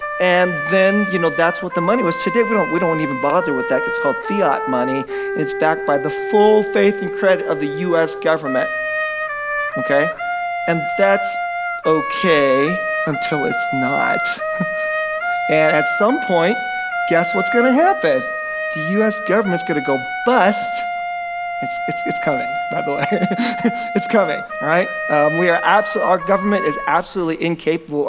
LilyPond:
\new Staff \with { instrumentName = "trumpet" } { \time 4/4 \tempo 4 = 71 d''2 c''2 | ais'4 a'4 g'2~ | g'2 dis''4 d''8 dis''8 | f''2 cis''4 dis''8 f''16 fis''16 |
f''4 dis''4 f''4 fis''4 | f''4 dis''2 fis''4 | f''1~ | f''4 dis''2 cis''4 | }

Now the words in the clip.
And then, you know, that's what the money was. Today, we don't, we don't even bother with that. It's called fiat money, and it's backed by the full faith and credit of the U.S. government. Okay? And that's okay until it's not. and at some point, guess what's going to happen? The U.S. government's going to go bust it's, it's, it's coming, by the way. it's coming, all right? Um, we are absol- our government is absolutely incapable